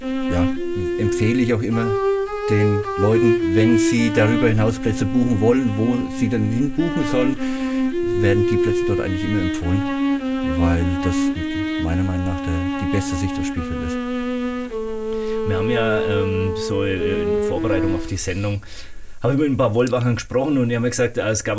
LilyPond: \new Staff \with { instrumentName = "viola" } { \time 4/4 \tempo 4 = 106 c'4 f'2 g'4 | gis'4 g'8 f'8 e'4 d'4 | c'1 | d'4 c'4 f'2 |
dis'4 cis'4 c'4 cis'4 | dis'4 cis'2. | b2 a2~ | a2 gis4 e4 | }